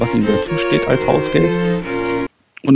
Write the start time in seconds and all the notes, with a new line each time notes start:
0.00 C#4 F4 A#4
0.19 C4 D#4 A4 C5
0.46 A#3 F4 A#4 C#5
0.87 D#3 F#4 C5
1.36 F3 F4 A4
1.61 D#4
1.81 A#2 C#4 F4 A#4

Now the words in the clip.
was ihnen dazu steht als Hausgeld. Und